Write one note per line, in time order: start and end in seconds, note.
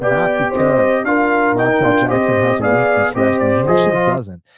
0.00 0.52 B3
0.00 1.05 G4
0.00 0.50 D5
0.00 0.53 G5
0.50 1.04 C4
0.50 1.02 C5
0.50 1.04 D#5
1.04 1.55 D4
1.04 1.57 F4
1.04 2.07 A#4
1.04 1.57 F5
1.55 1.81 D#4
1.55 1.83 D#4
1.55 2.10 G5
1.83 2.10 D4
1.83 2.08 F4
2.07 2.62 C4
2.07 2.60 G4
2.07 2.59 C5
2.07 2.62 D#5
2.60 3.14 B3
2.60 3.12 G#4
2.60 3.12 D5
2.60 3.15 F5
3.13 3.66 C4
3.13 3.66 G4
3.13 4.18 C5
3.13 3.39 D#5
3.39 3.65 D5
3.66 4.18 F3
3.66 3.92 G#4
3.66 4.18 D#5
3.93 4.18 F4